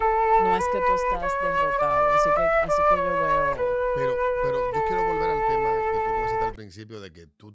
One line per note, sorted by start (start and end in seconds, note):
0.00 0.58 A4
0.58 1.17 B4
1.21 1.78 C#5
1.78 2.36 D5
2.36 2.65 E5
2.67 2.95 D5
2.95 3.55 C#5
3.56 4.72 B4
4.72 6.50 A4